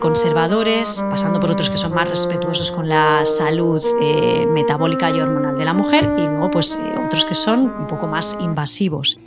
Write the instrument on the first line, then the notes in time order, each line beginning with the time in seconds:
bassoon
0.00 A#3
0.47 G#3
0.95 G3
1.89 F3
2.87 D#3
3.81 A#3
4.75 C4
5.71 D4
6.68 D#4
7.62 G#3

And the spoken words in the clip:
conservadores, pasando por otros que son más respetuosos con la salud eh, metabólica y hormonal de la mujer, y luego pues eh, otros que son un poco más invasivos.